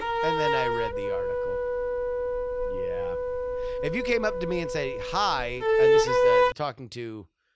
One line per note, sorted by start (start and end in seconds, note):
0.00 0.91 A#4
0.91 5.60 B4
5.60 6.06 A4
6.06 6.52 B4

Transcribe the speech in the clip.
And then I read the article. Yeah. If you came up to me and say hi, and this is uh, talking to